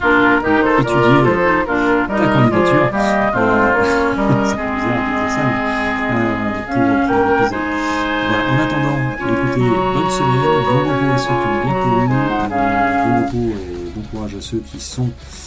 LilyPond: <<
  \new Staff \with { instrumentName = "flute" } { \time 4/4 \tempo 4 = 144 ais'4. c''8 d''4 c''4 | ais'4 dis''4 d''4 dis''4 | c''4 cis''4 dis''2~ | dis''1 |
f''4 g''4 gis''2~ | gis''2. ais''4~ | ais''2 gis''2 | ais''4 gis''8 fis''8 f''2 | }
  \new Staff \with { instrumentName = "oboe" } { \time 4/4 f'4 g'8 a'8 ais'4 a'4 | f'4 ais'4 gis'4 g'4 | f'2 ais'4 gis'4~ | gis'1~ |
gis'4 ais'4 c''2~ | c''2 cis''2~ | cis''1~ | cis''4 c''4 gis'2 | }
  \new Staff \with { instrumentName = "clarinet" } { \time 4/4 d'4 dis'4 f'4. dis'8 | d'4 dis'4 f'4 ais4 | c'4 cis'2 c'4~ | c'1 |
cis'2 dis'2~ | dis'2 f'4 fis'4~ | fis'2. f'4 | fis'4 dis'4 cis'2 | }
  \new Staff \with { instrumentName = "bassoon" } { \time 4/4 ais4 dis4 ais,4 f4 | ais,4 g4 f4 g4 | a4 ais4 g4 gis4~ | gis1 |
cis'4 ais4 gis2~ | gis2 cis'4 fis4~ | fis4 ais8 b8 cis'4 cis4 | fis4 gis4 cis2 | }
>>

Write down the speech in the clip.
on peut étudier ta candidature. Euh, ça fait bizarre de dire ça, mais euh, pour, pour un épisode. Voilà, en attendant, écoutez, bonne semaine, bon repos à ceux qui ont bien couru, euh, bon repos et bon courage à ceux qui sont